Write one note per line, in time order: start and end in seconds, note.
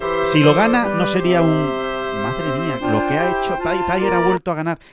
0.00 0.39 E3
0.00 0.38 G4
0.00 0.79 C5
0.00 0.38 E5
0.38 0.79 F3
0.38 0.78 A4
0.38 1.21 D5
0.80 1.20 G3
0.80 2.80 G4
0.80 1.18 B4
1.18 2.40 C3
1.18 3.98 C5
1.18 2.80 E5
2.44 2.80 C4
2.80 3.20 D4
2.80 3.16 F4
2.80 3.59 G5
3.16 3.59 E4
3.16 3.56 G4
3.58 4.37 F4
3.58 3.99 F4
3.58 3.99 A5
3.98 4.37 A#3
3.98 4.37 D5
3.98 4.37 A#5